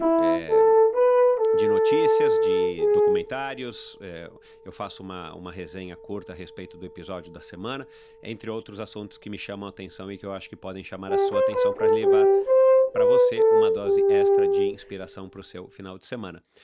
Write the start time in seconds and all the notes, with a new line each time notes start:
0.00 E4
0.48 A4
0.93 B4
1.37 A4
2.78 G#4
3.24 A4
11.08 G4
11.31 C5
11.53 B4
11.79 A4
12.02 G4
12.46 C5
12.94 B4
13.35 A4
13.84 G4